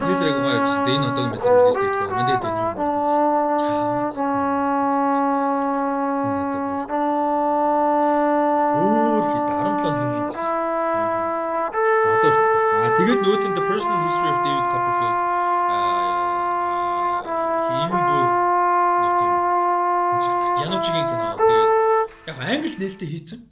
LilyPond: \new Staff \with { instrumentName = "trombone" } { \time 4/4 \tempo 4 = 87 cis'2 b8 g'8 fis'8 e'8 | d'2 cis'2~ | cis'2 d'2~ | d'2. e'4~ |
e'4 a'2 g'4 | f'1~ | f'4 e'4 f'2~ | f'2 e'4 a'4 | }